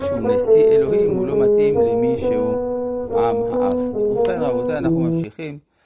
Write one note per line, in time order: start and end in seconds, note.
0.00 0.20 C#4
0.24 0.45 B3
0.45 0.85 A3
0.85 1.07 G#3
1.07 1.29 F#3
1.30 1.74 G#3
1.74 2.18 A#3
2.21 3.09 B3
3.10 3.52 A#3
3.52 3.93 B3
3.93 4.15 G#3
4.15 4.35 A#3
4.35 4.79 B3
4.81 5.24 E3